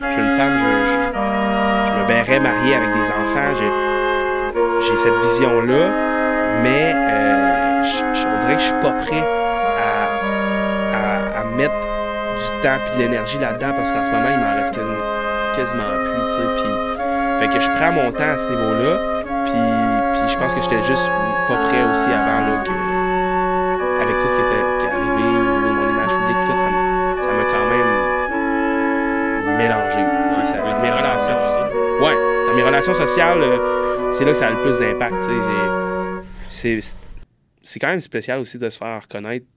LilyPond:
<<
  \new Staff \with { instrumentName = "flute" } { \time 4/4 \tempo 4 = 53 f''4 dis''4 c''4 gis'4 | cis''4 dis''4 f''4 fis''4 | f''4 dis''2. | f''4 dis''2 f''4 |
dis''4 f''4 gis''4 fis''4 | a''4 gis''2 a''4 | gis''2 fis''4 e''8 d''8 | cis''4 d''2 cis''4 | }
  \new Staff \with { instrumentName = "oboe" } { \time 4/4 gis'4 ais'4 gis'4 c''4 | ais'4 gis'2. | cis''2 c''2 | cis''4 c''4 dis''4 cis''4 |
dis''4 cis''2.~ | cis''4 d''4 cis''2 | d''4 a'2 b'4 | cis''4. ais'8 b'4 ais'4 | }
  \new Staff \with { instrumentName = "clarinet" } { \time 4/4 cis'4 ais4 dis'8. e'16 fis'4 | f'4 dis'4 cis'4 dis'4 | ais'2 gis'2~ | gis'1~ |
gis'2. cis'4 | fis'2 f'4 fis'4~ | fis'4 e'4 d'8 cis'8 b4 | fis'1 | }
  \new Staff \with { instrumentName = "bassoon" } { \time 4/4 cis'8 b8 g4 gis2 | ais4 c'4 cis'4 c'4 | ais8 gis8 g4 gis2 | cis'4 gis4 c'4 cis'4 |
c'4 cis'4 f4 a8 gis8 | fis4 b4 cis'4 fis4 | b4 cis'4 d'4 gis4 | ais4 b4 b,4 fis4 | }
>>